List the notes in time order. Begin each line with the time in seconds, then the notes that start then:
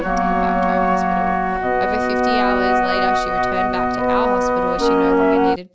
0.00 F#3 A#3 F#4 C#5
1.60 B2 B3 D#5
3.97 B3
4.77 A#3 C#4
5.17 E5
5.35 F#5